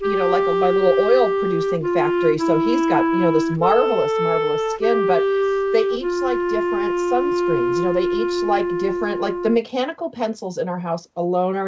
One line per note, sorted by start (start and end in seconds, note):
0.00 1.80 G4
1.80 2.36 F4
2.36 3.56 E4
3.58 4.78 A4
4.79 5.99 G4
5.99 9.58 F4